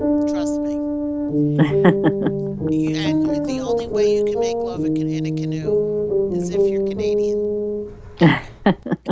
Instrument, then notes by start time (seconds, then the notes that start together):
tuba
0.00 D4
1.29 D3
1.69 G3
2.61 D#3
3.04 D#4
3.26 D4
3.47 C4
3.66 A#3
3.91 G#3
4.35 A#3
4.75 D#3
5.65 G#3
6.09 G3
6.30 F3
6.52 G3
6.96 G#3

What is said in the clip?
Trust me. You, and the only way you can make love in a canoe is if you're Canadian.